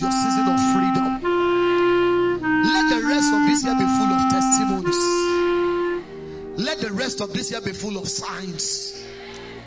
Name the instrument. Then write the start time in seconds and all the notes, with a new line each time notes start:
clarinet
0.01 C4
1.21 F4
2.39 D#4
3.00 D4
3.60 C4
4.82 F4
6.01 G4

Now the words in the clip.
your season of freedom. Let the rest of this year be full of testimonies. Let the rest of this year be full of signs.